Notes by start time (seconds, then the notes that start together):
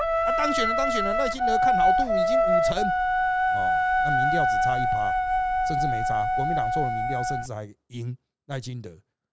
0.00 E5
1.37 F#5
2.06 E5
2.74 F#5